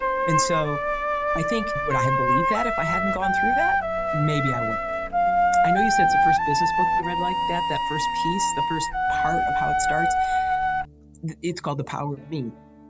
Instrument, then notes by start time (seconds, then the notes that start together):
flute
0.00 C5
0.64 D5
1.90 C5
2.54 E5
3.21 G5
3.81 E5
5.11 F5
5.75 G5
6.37 A5
7.02 A#5
8.91 F#5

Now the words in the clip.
And so I think would I have believed that if I hadn't gone through that? Maybe I would. I know you said it's the first business book you read like that, that first piece, the first part of how it starts. It's called The Power of Me.